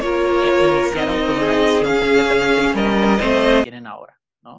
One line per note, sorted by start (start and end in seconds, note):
0.00 0.92 A#3
0.00 0.93 F4
0.00 1.38 A#4
0.00 0.91 C#5
0.94 1.85 C4
0.94 1.83 D#4
0.94 1.84 D#5
1.38 2.75 G#4
1.83 3.18 C#4
1.83 2.73 C#4
1.83 2.75 F5
2.73 3.19 G3
2.73 3.19 A#4
2.73 3.64 D#5
3.18 3.64 A3
3.18 3.64 C4
3.18 3.64 C5